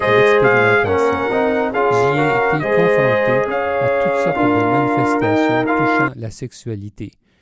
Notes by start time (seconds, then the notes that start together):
0.00 G#3 G#4 C5 D#5
0.43 F5
0.84 A#3 C#4 A#4 F#5
1.30 C4 D#4
1.71 C#4 F4 G#4 F5
2.14 F#4 A#4
2.59 G#3 G#4 C5 D#5
3.47 C#4 C#5 F5
4.34 D4 F4 A#4
5.20 D#4 G5
5.66 F4 F5